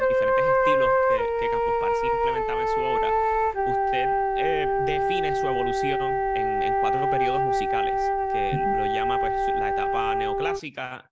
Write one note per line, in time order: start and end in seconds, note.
0.00 1.18 C5
1.18 2.35 A#4
2.35 3.52 A4
3.53 10.59 G4